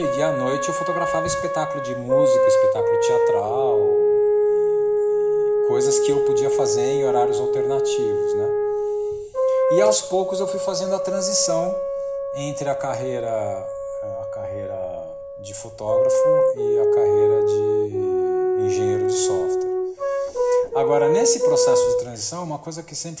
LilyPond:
\new Staff \with { instrumentName = "horn" } { \time 4/4 \tempo 4 = 87 cis''2. c''4 | ais'4 gis'2.~ | gis'1~ | gis'4. c''4 cis''4.~ |
cis''1~ | cis''2. c''4 | gis'2 fis'2~ | fis'4 cis''8 b'8 ais'4 b'4 | }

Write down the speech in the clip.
e à noite eu fotografava espetáculo de música, espetáculo teatral e, e coisas que eu podia fazer em horários alternativos, né? E aos poucos eu fui fazendo a transição entre a carreira a carreira de fotógrafo e a carreira de engenheiro de software. Agora, nesse processo de transição, uma coisa que sempre